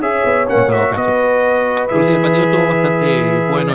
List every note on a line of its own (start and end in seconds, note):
0.00 0.23 C#4
0.00 0.47 G#4
0.00 0.96 C#5
0.00 0.48 E5
0.24 0.48 B3
0.47 0.95 A#3
0.47 0.71 C#4
0.47 0.71 F#5
0.71 1.89 F#4
0.71 0.94 E5
0.95 1.89 B3
0.95 3.73 B4
0.95 1.87 D#5
1.87 3.73 E3
1.87 3.73 G#4
1.87 3.63 E5
3.67 3.73 D5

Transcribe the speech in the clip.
En todo caso. Pero sí, el partido estuvo bastante bueno.